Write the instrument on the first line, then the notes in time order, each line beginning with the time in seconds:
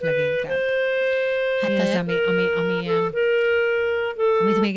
clarinet
0.00 B4
0.47 C5
2.07 A#4
2.85 A4
3.13 A#4
4.16 A4